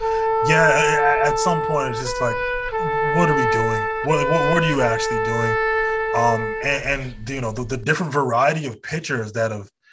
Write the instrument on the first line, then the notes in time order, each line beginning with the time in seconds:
oboe
0.00 A4
2.04 B4
2.72 A4
4.08 B4
4.77 A4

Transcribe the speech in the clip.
yeah, at some point it's just like, what are we doing? What what, what are you actually doing? Um, and, and you know the, the, different variety of pitchers that have